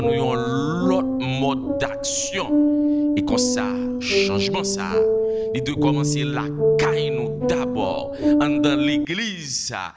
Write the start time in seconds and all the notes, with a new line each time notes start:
0.00 A#3
0.80 C4
1.65 C#4
2.47 D4
3.28 B3
4.09 G3
4.90 A3
5.75 D3
6.57 A3
7.40 B3
7.78 C#4
8.22 D4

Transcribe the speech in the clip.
nous avons l'autre mode d'action. Et comme ça, changement ça, il doit commencer la caille nous d'abord dans l'église